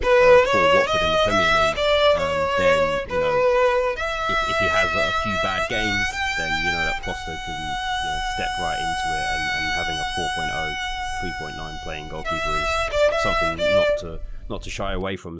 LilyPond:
\new Staff \with { instrumentName = "violin" } { \time 4/4 \tempo 4 = 137 b'4 cis''4 dis''4 e''4 | d''4 cis''2 b'4~ | b'4 e''2.~ | e''4 fis''4 g''2 |
fis''1~ | fis''1~ | fis''1 | e''4. d''8 e''4 d''4 | }